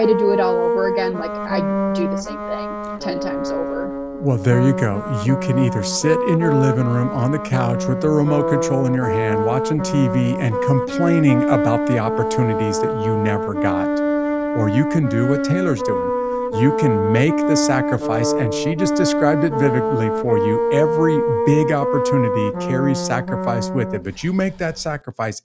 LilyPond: \new Staff \with { instrumentName = "bassoon" } { \time 4/4 \tempo 4 = 80 ais4. gis8 g4 gis4 | cis2 fis8 gis8 fis4 | b8 a8 gis4 fis4 e4 | a4 fis4 b8 cis'8 d'4 |
a2 d'2 | cis'4 b4 a4 d'4 | d4 d'4 a4 ais4~ | ais4 b4 f4 fis4 | }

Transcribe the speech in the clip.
had to do it all over again, like I'd do the same thing 10 times over. Well, there you go. You can either sit in your living room on the couch with the remote control in your hand, watching TV and complaining about the opportunities that you never got. Or you can do what Taylor's doing. You can make the sacrifice, and she just described it vividly for you. Every big opportunity carries sacrifice with it, but you make that sacrifice,